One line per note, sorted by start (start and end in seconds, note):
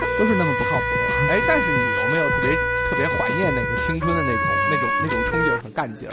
0.00 3.98 B4
4.00 5.06 C#5
5.07 5.31 B4
5.31 5.58 A#4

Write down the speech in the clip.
都是那么不靠谱。哎，但是你有没有特别特别怀念那个青春的那种那种那种冲劲儿和干劲儿？